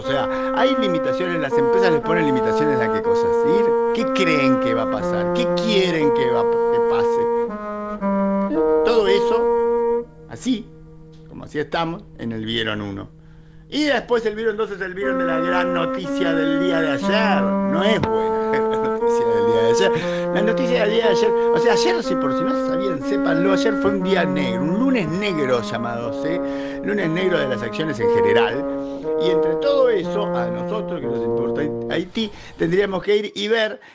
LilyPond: \new Staff \with { instrumentName = "bassoon" } { \time 4/4 \tempo 4 = 60 c'4. ais8 a4 ais4 | c'4 f4 ais4. gis8 | g8 dis8 ais4 dis2~ | dis2. c'4 |
cis'4 g4 a4 ais4 | f4 ais4 c'4 cis'4 | fis4 gis4 cis4 gis4 | ais8 cis8 dis4 f4 ais,4 | }